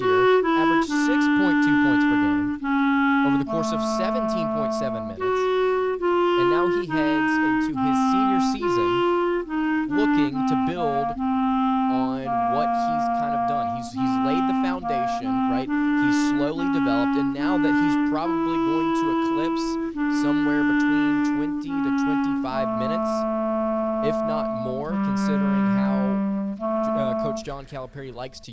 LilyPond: \new Staff \with { instrumentName = "clarinet" } { \time 4/4 \tempo 4 = 70 fis'8 e'8 d'2 cis'4 | a2 fis'4 f'4 | dis'4 c'4 f'4 dis'8 d'8 | c'8 ais8 c'4~ c'16 ais4.~ ais16~ |
ais16 c'4 ais8 c'8 d'4 cis'8.~ | cis'16 d'4 e'2 d'8.~ | d'4~ d'16 cis'4 a4.~ a16~ | a4 g2 a4 | }